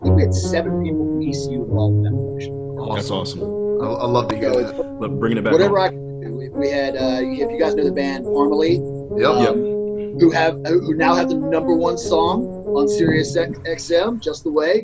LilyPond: \new Staff \with { instrumentName = "tuba" } { \time 4/4 \tempo 4 = 142 fis,4 fis8 f8 dis4 cis4 | gis,4 cis2. | gis4 cis'2. | cis2.~ cis8 cis'8~ |
cis'8 c'4 ais8 gis8 fis4 gis8~ | gis8 cis4 gis2~ gis8 | cis2 c'4 cis'8 c'8 | ais8 gis8 fis4 gis4 cis4 | }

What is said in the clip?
think we had seven people from ECU involved in that production. That's awesome. I, I love to hear So that. But bringing it back whatever home. I could do. We- We had, uh, if you guys know the band Parmalee, Yep. Yep. um, who have who now have the number one song on Sirius XM, just the way.